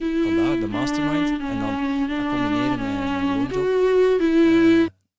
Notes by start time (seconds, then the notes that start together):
0.01 E4
0.71 D4
1.40 C#4
2.08 D4
2.77 C#4
3.50 F#4
4.19 E4